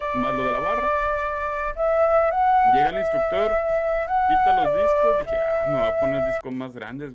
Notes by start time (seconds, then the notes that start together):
0.00 D5
1.75 E5
2.30 F#5
2.91 E5
4.07 F#5
4.64 D5
5.25 E5